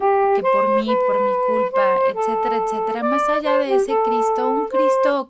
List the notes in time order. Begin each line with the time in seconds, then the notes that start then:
0.00 G4
0.41 C5
0.86 B4
1.71 C5
2.13 A4
2.99 D5
3.43 C5
3.64 G4
3.86 A4
4.70 C5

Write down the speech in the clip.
que por mí, por mi culpa, etcétera, etcétera, más allá de ese Cristo, un Cristo